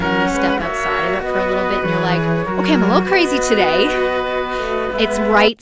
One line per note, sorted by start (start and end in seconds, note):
0.00 0.30 F#3
0.00 0.58 C#4
0.00 0.28 A#4
0.00 0.60 F#5
0.31 0.62 G#3
0.31 0.60 B4
0.60 1.21 A#3
0.60 1.83 F#4
0.60 1.21 C#5
0.60 1.21 E5
1.21 1.82 B3
1.21 2.45 B4
1.21 1.83 D#5
1.83 2.44 E3
1.83 2.45 G#4
1.83 3.05 C#5
2.45 3.06 F#3
2.45 4.90 F#4
2.45 3.05 A#4
3.05 4.57 B3
3.05 5.48 B4
3.05 4.92 D#5
4.57 4.88 A3
4.91 5.48 G#3
4.91 5.48 B3
4.91 5.48 E5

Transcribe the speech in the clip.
then you step outside of it for a little bit and you're like, okay, I'm a little crazy today. it's right